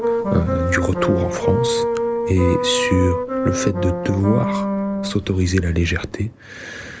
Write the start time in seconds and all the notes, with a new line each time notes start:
0.00 A#3
0.23 G3
0.45 C4
0.93 F3
1.40 A#3
2.35 B3
3.26 C4
3.73 F3
4.21 G3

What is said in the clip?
euh, du retour en France et sur le fait de devoir s'autoriser la légèreté,